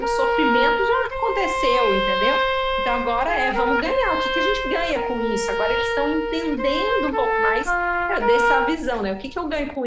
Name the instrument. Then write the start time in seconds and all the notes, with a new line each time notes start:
oboe
0.00 A#4
1.10 C5
3.27 G#4
3.54 A#4
3.84 C5
4.95 A#4
6.58 C5
7.12 A4
7.65 F4
8.20 A#4